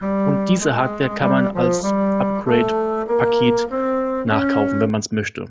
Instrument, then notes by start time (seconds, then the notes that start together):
bassoon
0.00 G3
0.59 G#3
1.21 G3
1.54 F3
1.82 G3
2.45 A3
3.07 A#3
3.69 C4
4.26 C#4